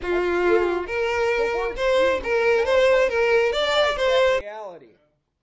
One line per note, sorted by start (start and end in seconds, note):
0.02 0.86 F4
0.86 1.74 A#4
1.76 2.20 C5
2.23 2.65 A#4
2.65 3.09 C5
3.09 3.52 A#4
3.52 3.96 D5
3.96 4.41 C5